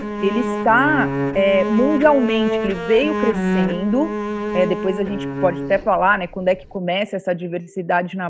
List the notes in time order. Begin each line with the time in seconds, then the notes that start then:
0.00 G#3
0.68 C#3
1.34 G#3
2.03 A3
2.72 A#3
3.01 G#3
3.34 F#3
3.71 G#3
5.08 C#3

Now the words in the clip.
ele está é, mundialmente, ele veio crescendo. É, depois a gente pode até falar, né, quando é que começa essa diversidade na